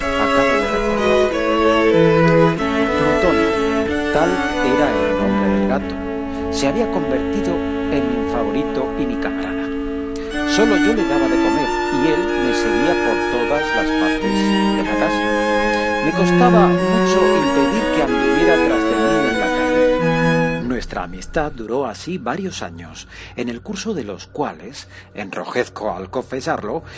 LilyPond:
<<
  \new Staff \with { instrumentName = "violin" } { \time 4/4 \tempo 4 = 93 e''4. dis''8 cis''4 b'4 | e''2 fis''2 | e''1~ | e''1 |
fis''4 a''2 gis''4~ | gis''4 g''8 gis''8 ais''4 gis''4~ | gis''2 ais''2 | gis''4 fis''2 gis''4 | }
  \new Staff \with { instrumentName = "violin" } { \time 4/4 cis''4 b'4. a'4 gis'8 | a'2. b'4~ | b'4 a'2.~ | a'1~ |
a'2 ais'2~ | ais'2. c''4~ | c''4 cis''2. | gis'4 cis''4 b'2 | }
  \new Staff \with { instrumentName = "viola" } { \time 4/4 gis'4. fis'8 e'2 | cis'8 d'8 e'8 cis'8 d'2~ | d'4 cis'2.~ | cis'1 |
d'4 e'4 f'2~ | f'4 dis'2.~ | dis'4 f'4 fis'4 cis'8 dis'8 | e'2 dis'4 b4 | }
  \new Staff \with { instrumentName = "cello" } { \time 4/4 cis'4 gis4 a4 e4 | a8 b8 cis'8 a8 d'8 cis'8 b8 a8 | g4 a2.~ | a1 |
d'4 cis'4 d'2~ | d'4 dis'4 g4 gis4~ | gis4 f4 fis8 gis8 ais8 b8 | cis'8 b8 a4 b4 e4 | }
>>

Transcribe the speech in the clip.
acabo de recordarla. Plutón, tal era el nombre del gato, se había convertido en mi favorito y mi camarada. Solo yo le daba de comer y él me seguía por todas las partes de la casa. Me costaba mucho impedir que anduviera tras de mí en la calle. Nuestra amistad duró así varios años, en el curso de los cuales, enrojezco al confesarlo,